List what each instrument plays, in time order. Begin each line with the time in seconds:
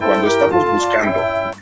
0.00 tuba E4, trombone A4, horn C5, trumpet G5
0.23 trombone G4, horn A#4
0.50 trombone F4, tuba F4, horn A4, trumpet A5
0.78 horn D5
1.02 tuba C#4, trombone E4, horn E5, trumpet G5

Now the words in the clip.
Cuando estamos buscando